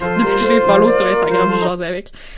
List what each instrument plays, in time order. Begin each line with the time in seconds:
0.00 tuba F3, trombone F4, horn A4, trumpet C5
0.20 tuba G3, horn A#4
0.40 tuba A3, horn C5
0.65 tuba F3
0.86 tuba A#3, trumpet D5
1.07 horn A#4
1.28 tuba F3, trumpet C5
1.48 horn A4
1.60 trombone D#4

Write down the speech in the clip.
depuis que je l'ai follow sur Instagram, je jase avec.